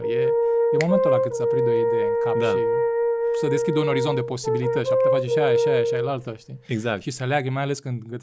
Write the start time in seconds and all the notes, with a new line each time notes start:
0.00 A#4
0.87 C5
1.30 A#4
4.43 A4
4.62 A#4
4.84 C5
5.27 A#4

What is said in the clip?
e, e momentul ăla cât să aprind o idee în cap da. și să deschidă un orizont de posibilități și a putea face și aia, și aia, și aia altă, știi? Exact. Și să leagă, mai ales când